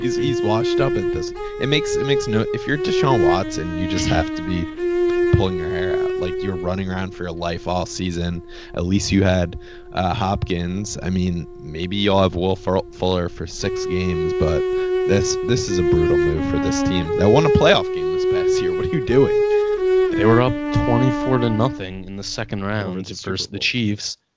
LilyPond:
\new Staff \with { instrumentName = "viola" } { \time 4/4 \tempo 4 = 88 f'2 gis'2 | fis'8 f'8 dis'2 f'4 | fis'2 f'2~ | f'1~ |
f'1 | fis'2. f'4 | cis'4 gis'4 fis'2 | gis'4 fis'8 e'8 d'2 | }